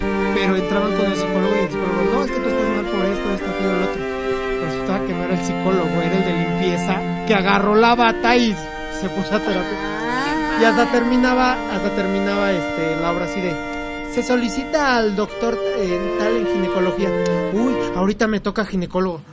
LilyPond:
<<
  \new Staff \with { instrumentName = "violin" } { \time 4/4 \tempo 4 = 106 ais'4 d''4. c''8 ais'4 | c''4 d''8 dis''8 f''4 e''4~ | e''4 f''2.~ | f''2. g''4~ |
g''2. f''4~ | f''1~ | f''2. d''4 | dis''4 d''4 c''4 ais'4 | }
  \new Staff \with { instrumentName = "violin" } { \time 4/4 g'4 a'8 g'8 a'4 g'4 | f'2 g'2~ | g'4 a'2.~ | a'2 ais'2~ |
ais'1~ | ais'1~ | ais'1 | c''4 ais'4 a'4 f'4 | }
  \new Staff \with { instrumentName = "viola" } { \time 4/4 d'1 | c'4 ais8 c'8 d'4 c'4~ | c'1~ | c'2 f'4 dis'4~ |
dis'2. d'4~ | d'1~ | d'2. g'4 | f'2~ f'8 dis'8 d'4 | }
  \new Staff \with { instrumentName = "cello" } { \time 4/4 g4 fis2 g4 | a4 ais4 b4 c'4 | c4 f2.~ | f2 d'4 dis'4~ |
dis'4 dis2 ais4~ | ais1~ | ais1 | a4 ais4 f4 ais,4 | }
>>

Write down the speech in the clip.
Pero entraban con el psicólogo y el psicólogo, no, es que tú estás mal por esto, esto, aquello, lo otro. Resultaba que no era el psicólogo, era el de limpieza, que agarró la bata y se puso a terapia. Ah. Y hasta terminaba, hasta terminaba este la obra así de se solicita al doctor eh, tal en ginecología. Uy, ahorita me toca ginecólogo.